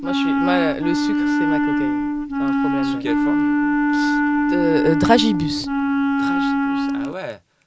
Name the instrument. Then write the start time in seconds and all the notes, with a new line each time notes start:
clarinet
0.00 C#4
0.78 D4
2.27 C#4
3.01 D4
5.62 C#4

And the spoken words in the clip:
Moi, je suis, moi, le sucre, c'est ma cocaïne. C'est un problème. Sous quelle forme, du coup? Euh, Dragibus. Dragibus, ah ouais.